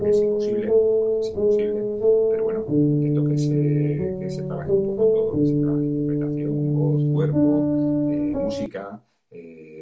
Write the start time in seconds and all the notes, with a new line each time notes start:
0.00 G#3
0.67 A3
1.35 G#3
2.00 A3
2.68 D3
3.97 F#3
4.67 G3
4.97 A3
5.33 D3
7.32 D4
8.33 C#4